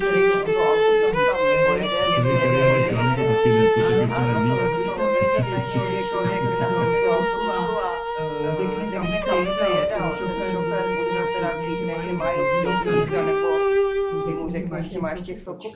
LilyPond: \new Staff \with { instrumentName = "violin" } { \time 4/4 \tempo 4 = 133 g'4 a'4. b'8 c''4 | d''4 c''4. ais'8 a'4~ | a'4 ais'2 c''4 | ais'1~ |
ais'1 | dis''8 c''8 d''4 ais'2~ | ais'2. c''4 | ais'8 gis'8 g'2. | }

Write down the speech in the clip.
které číslo autobusu tam pojede, vyjede, nechám, to odjede. taky ne, to taky se Ano, neví. to, to víceméně člověk nasedne do autobusu a eh, řekne, kam chce jet a ten šofér buď mu teda kývne, že mají dovnitř, nebo mu řekne, ještě má ještě chvilku